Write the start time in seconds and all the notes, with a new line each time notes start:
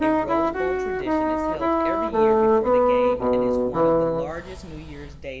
0.00 D#4
0.27 E4
0.53 F#4
1.05 D#4
1.59 E4
2.12 A3
2.62 B3
3.19 B2
3.72 E3